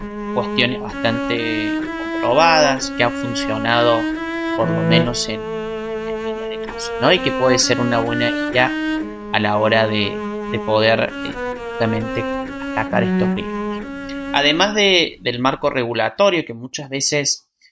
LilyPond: \new Staff \with { instrumentName = "cello" } { \time 4/4 \tempo 4 = 130 gis2 cis'4 dis'4 | e'4 c'4 cis'2 | dis'4 e'4 e4 a4~ | a2~ a8 ais4 c'8~ |
c'8 cis'4 d'4 dis'4 gis8~ | gis1 | cis'8 b8 ais4 c'4 cis'4 | fis4 gis4 cis'2 | }